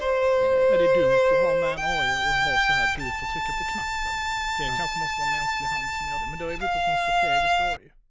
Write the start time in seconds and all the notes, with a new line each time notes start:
0.00 C5
1.76 G5
2.99 A5
6.61 F5